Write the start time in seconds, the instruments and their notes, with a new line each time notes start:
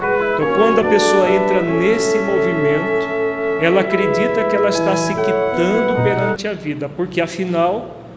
0.00 tuba G#3, trombone F#4, horn B4, trumpet B4
0.20 trombone E4
0.40 tuba A#3, trombone C#4, horn F#4, trumpet C#5
0.81 tuba B3, trombone D4, trumpet D5
1.00 tuba A3
1.24 tuba G3, horn B4, trumpet E5
1.64 tuba A3, trombone C#4, horn A4
3.89 tuba G#3, trombone E4, horn B4
4.72 tuba E3, trumpet G#5
5.14 tuba A3, horn C#5, trumpet F#5
5.51 tuba B3, horn B4
5.95 tuba B2, trombone D#4
6.18 horn A4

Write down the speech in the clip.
Então, quando a pessoa entra nesse movimento, ela acredita que ela está se quitando perante a vida, porque afinal